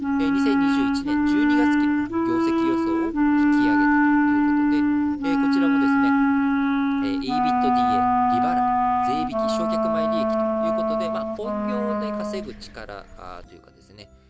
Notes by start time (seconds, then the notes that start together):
0.00 C#4
1.04 D4
2.09 E4
3.12 D4
5.18 C#4
7.25 B3
9.30 A3
11.40 G#3